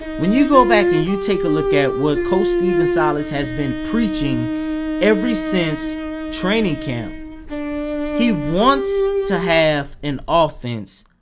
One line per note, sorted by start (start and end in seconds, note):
0.00 0.52 D#4
0.52 1.05 F4
1.06 2.12 G4
2.12 3.16 F4
3.16 7.45 D#4
7.49 8.56 D4
8.57 9.64 G4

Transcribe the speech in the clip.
when you go back and you take a look at what Coach Stephen Silas has been preaching ever since training camp, he wants to have an offense